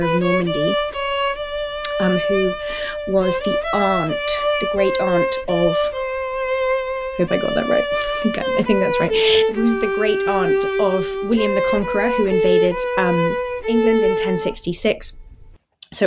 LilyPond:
\new Staff \with { instrumentName = "violin" } { \time 4/4 \tempo 4 = 132 b'8 cis''8 d''4 cis''4 d''4~ | d''2. c''8 d''8 | e''4 d''4. c''4. | d''4 c''2. |
d''2~ d''8 c''8 b'4 | a'4 g'2.~ | g'4 c''4 b'4 a'4 | b'2 a'2 | }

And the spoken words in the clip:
of Normandy, um, who was the aunt, the great aunt of hope I got that right. I think I, I think that's right. Who's the great aunt of William the Conqueror, who invaded um, England in 1066. So